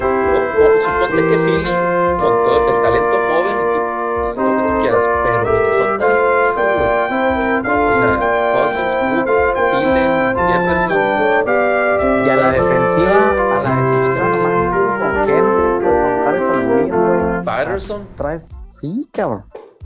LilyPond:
<<
  \new Staff \with { instrumentName = "trumpet" } { \time 4/4 \tempo 4 = 110 c''1 | d''1 | c''4 d''4 e''4 f''4 | g''2 f''4 g''4~ |
g''4 f''8 g''4. a''4 | g''4 f''4 e''4 d''4~ | d''4 c''2 ais'4 | a'4 g'2 f'4 | }
  \new Staff \with { instrumentName = "horn" } { \time 4/4 g'4 a'4 ais'4 c''4 | ais'1 | g'8 a'8 ais'2 c''4 | d''4 c''8 ais'8 a'4 d''4 |
c''1 | b'8 cis''8 d''4. c''4. | b'4 g'4 a'4 g'4~ | g'8 f'4 e'16 d'16 e'4 c'4 | }
  \new Staff \with { instrumentName = "trombone" } { \time 4/4 e'4. f'8 g'4 f'4~ | f'1 | dis'4 f'4 g'4 f'4~ | f'4 e'4 f'2 |
e'4 f'4 e'4 f'8 e'8 | d'4 g'2 a'4 | g'8 f'8 e'4 f'4. e'16 d'16 | c'4 d'4 c'8 ais8 a4 | }
  \new Staff \with { instrumentName = "tuba" } { \time 4/4 c'8 b8 a4 e4 f4 | ais1 | c'4 ais4 a8 g8 a4 | ais4 c'4 d'8 c'8 ais4~ |
ais8 c'8 a8 ais8 c'4 f4 | g8 a8 b4 c'4 f4 | g4 c4 f4 g4 | a4 ais4 c'4 f4 | }
>>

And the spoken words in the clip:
po- po- suponte que Philly, con todo el talento joven y tú, lo que tú quieras, pero Minnesota, hijo, güey. No, o sea, Cousins, Cook, Tillen, Jefferson. No, no y a la ser, defensiva, güey. a la defensiva no mames, güey, con Kendricks, güey, con Harrison Smith, güey. Patterson. Traes, sí, cabrón.